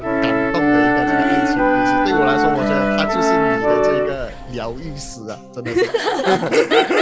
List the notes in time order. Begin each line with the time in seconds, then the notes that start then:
0.00 C#4 E4 A4 E5
0.52 D4 F#5
1.05 C#4
1.55 B3 B4 G5
2.07 A3 F#4 F#5
2.56 G3 B4 E5
3.07 A3 C#4 A4
3.60 D3 F#4 D5